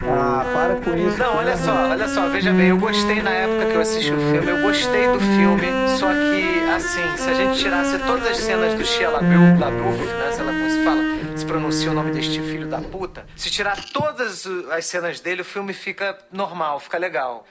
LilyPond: \new Staff \with { instrumentName = "cello" } { \time 4/4 \tempo 4 = 150 b,4 b4 ais8 gis8 ais4 | c'4 cis'4 fis4 gis4 | a2 d4 d'4 | b4 g4 c'4 d'4 |
e'4 f'4 c'4 cis'4 | c'8 ais8 a4 ais4 f4 | ais,4 ais4 dis'2 | dis1 | }